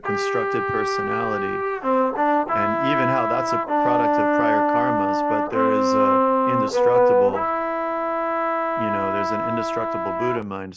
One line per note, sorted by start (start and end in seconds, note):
0.04 1.82 G4
1.82 2.13 C4
2.16 2.47 D4
2.48 3.67 E4
3.67 5.51 D4
5.52 6.71 C4
6.71 7.32 B3
7.34 10.40 E4